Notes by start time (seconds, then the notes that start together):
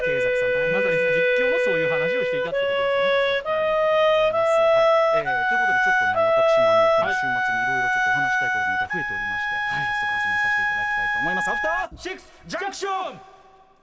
0.00 B4
2.51 C#5
3.44 D#5
4.32 E5
5.24 F#5
6.14 E5
7.04 F#5
8.89 G#5